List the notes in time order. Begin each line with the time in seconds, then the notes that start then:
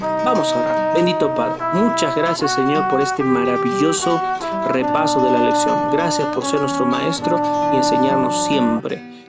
0.01 D#4
1.59 E4
2.40 F#4
3.19 G4
4.01 F#4
4.40 E4
4.80 D4
6.41 C#4
7.20 D4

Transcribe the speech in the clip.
Vamos a orar. Bendito Padre, muchas gracias Señor por este maravilloso repaso de la lección. Gracias por ser nuestro Maestro y enseñarnos siempre.